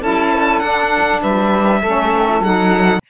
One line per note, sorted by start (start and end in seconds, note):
0.00 0.61 C#4
0.00 0.61 E4
0.00 1.20 A4
0.00 0.59 A5
0.59 1.21 D4
0.59 1.81 D4
0.59 1.19 F#5
1.20 1.82 G3
1.20 1.80 B4
1.20 2.42 E5
1.80 2.40 A3
1.80 2.42 C#4
1.80 3.00 A4
2.40 3.00 F#3
2.40 3.00 D#4
2.40 3.00 F#5